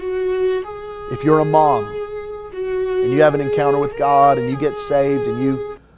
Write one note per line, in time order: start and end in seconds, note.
0.00 0.62 F#4
0.64 2.51 G#4
2.52 3.28 F#4
3.28 3.91 G#4
3.91 4.52 A#4
4.52 5.77 G#4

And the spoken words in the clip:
If you're a mom and you have an encounter with God and you get saved and you,